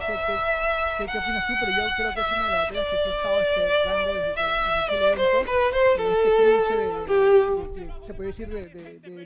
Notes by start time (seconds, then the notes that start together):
0.00 E5
1.07 F#5
2.15 E5
2.74 D5
4.36 E5
4.88 D5
5.16 C5
5.46 B4
5.72 C5
5.97 A4
7.06 G4